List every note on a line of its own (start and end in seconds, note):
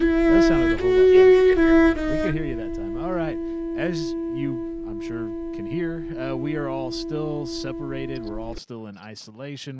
0.00 0.78 E4
0.79 1.56 F#4
1.56 1.95 E4
1.95 2.33 D#4
2.33 8.56 E4